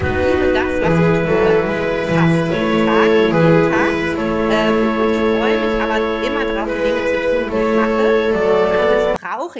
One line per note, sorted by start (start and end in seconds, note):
0.00 0.82 B3
0.00 0.85 D#4
0.00 0.83 F#4
0.00 2.51 B4
0.84 1.26 E3
0.84 8.32 E4
0.84 1.25 G#4
1.26 1.67 F#3
1.26 1.66 A4
1.66 2.08 G#3
1.66 2.91 B4
2.09 2.50 E3
2.51 3.31 A3
2.51 3.32 C#5
2.91 3.30 A4
3.30 3.73 E3
3.30 3.72 G#4
3.30 4.16 B4
3.74 4.17 G#3
3.74 4.16 B4
4.16 6.65 A3
4.16 6.66 A4
4.16 6.66 C#5
6.65 7.48 G#3
6.65 7.49 B4
6.65 7.51 B4
7.49 8.32 A3
7.49 9.16 A4
7.49 8.32 C#5
8.32 9.15 F#3
8.32 8.74 A3
8.32 9.16 D5
8.76 9.16 B3